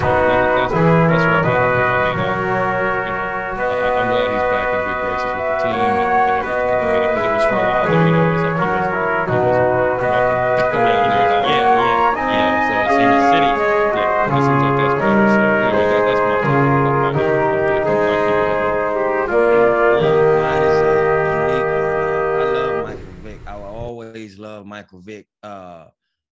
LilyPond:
<<
  \new Staff \with { instrumentName = "flute" } { \time 4/4 \tempo 4 = 84 b'4. cis''8 dis''4 cis''4~ | cis''4 dis''2~ dis''8 e''8 | fis''4 dis''4 e''8 dis''8 cis''4~ | cis''4 b'4 dis''4 f''4 |
fis''8 ais''8 gis''4 f''4 dis''4 | cis''2 c''4 ais'4~ | ais'4 c''2 d''4 | dis''1 | }
  \new Staff \with { instrumentName = "trumpet" } { \time 4/4 fis'4 gis'8 ais'8 b'4 ais'4~ | ais'4 b'2. | cis''4 b'2. | ais'4 fis'4 b'2 |
cis''4 dis''4. cis''4 c''8 | gis'4 ais'4 gis'2 | g'4 gis'4. g'8 f'4 | g'1 | }
  \new Staff \with { instrumentName = "trombone" } { \time 4/4 dis'4 e'4 fis'2~ | fis'1~ | fis'2 e'8 fis'8 gis'4 | fis'8 e'8 dis'4 fis'4 gis'4 |
fis'8 f'8 dis'4 gis'4. fis'8 | f'4 dis'2 f'4 | dis'2. ais4~ | ais1 | }
  \new Staff \with { instrumentName = "double bass" } { \time 4/4 b4 e4 b,4 fis4~ | fis4 b2. | ais4 b8 ais8 gis8 fis8 e4 | fis4 b,4 b4 ais8 gis8 |
ais4 c'4 cis'4 gis4 | cis4 g4 gis4 cis4 | dis4 gis2 ais4 | dis1 | }
>>